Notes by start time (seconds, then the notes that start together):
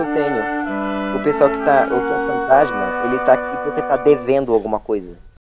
0.00 D4 A4 F#5
0.64 G3 B4 E5
1.26 A3 C#4 A4
1.59 G4
1.88 A#3 F#4 F#5
2.48 B3 D5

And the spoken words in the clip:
eu tenho. O pessoal que tá. O que é fantasma, ele tá aqui porque tá devendo alguma coisa.